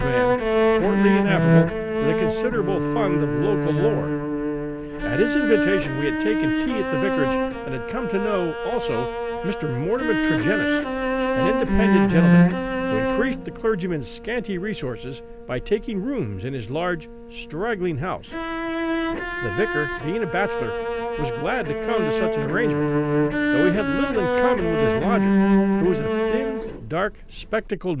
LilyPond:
\new Staff \with { instrumentName = "cello" } { \time 4/4 \tempo 4 = 72 b8 a8 g8 e8 a4 d4~ | d2 d'4 dis'4 | c'4 ais2. | dis'8 d'8 c'4 g8 f8 c'4 |
ais1~ | ais2 e'4 f'4 | ais2 a4 d4 | d'8 cis'8 b8 a8 g4 a4 | }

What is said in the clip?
man, portly and affable, with a considerable fund of local lore. At his invitation, we had taken tea at the vicarage and had come to know, also, Mr. Mortimer Tregennis, an independent gentleman who increased the clergyman's scanty resources by taking rooms in his large, straggling house. The vicar, being a bachelor, was glad to come to such an arrangement, though he had little in common with his lodger, who was a thin, dark, spectacled